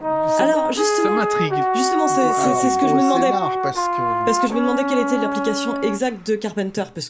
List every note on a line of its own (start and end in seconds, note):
0.00 0.75 D#4
0.76 1.50 G#4
1.50 3.75 F#4
3.75 4.50 F4
4.51 6.01 C#4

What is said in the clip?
ça, alors ça justement, m'intrigue. justement, c'est ce que je me demandais. scénar, parce que Parce que je me demandais quelle était l'application exacte de Carpenter, parce